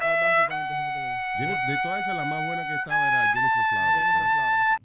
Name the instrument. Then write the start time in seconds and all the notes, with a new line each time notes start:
trumpet
0.00 E5
0.50 F#5
2.89 G#5
3.35 A5